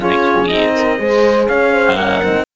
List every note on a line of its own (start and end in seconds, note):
0.00 0.49 C#4
0.00 0.48 F4
0.00 0.73 G#4
0.00 0.47 C#5
0.47 0.99 C4
0.47 0.97 D#4
0.47 1.45 D#5
0.75 1.00 A#4
0.97 1.48 G#3
0.97 1.95 G#4
0.97 1.48 C5
1.48 1.96 C#4
1.48 1.73 C#5
1.48 1.97 F5
1.73 1.95 C5
1.95 2.21 A#3
1.95 2.23 C#4
1.95 2.44 A#4
1.95 2.44 F#5
2.23 2.44 C4
2.23 2.44 D#4